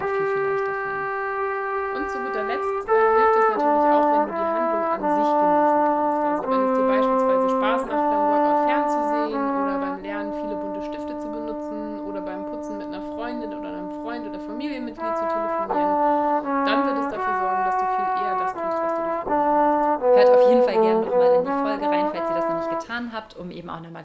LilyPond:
\new Staff \with { instrumentName = "trombone" } { \time 4/4 \tempo 4 = 84 g'1 | a'4 d'4 e'4 d'4~ | d'4 c'2 d'4~ | d'4 cis'4 d'2~ |
d'1~ | d'4 e'4 d'4 cis'4 | fis'2 e'4 d'4 | b4 a8 b8 cis'8 d'8 e'4 | }